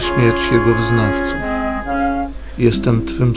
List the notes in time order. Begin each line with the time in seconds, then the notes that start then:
0.00 C#3 F4 G#4 C#5
0.93 C#4
1.38 G#3 C4 D#5
1.83 C#3 C#4 F5